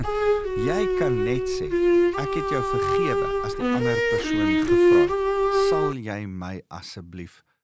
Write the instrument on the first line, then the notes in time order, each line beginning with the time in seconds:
viola
0.03 G#4
0.44 F#4
1.70 F4
2.12 G4
3.59 B3
3.80 A#4
4.23 D#4
4.67 F4
5.08 G4